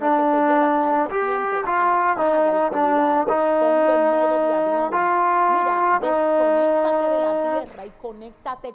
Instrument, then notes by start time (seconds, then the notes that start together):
trombone
0.00 D4
1.10 G4
1.66 F4
2.17 D#4
2.72 D4
3.28 D#4
4.91 F4
6.01 D#4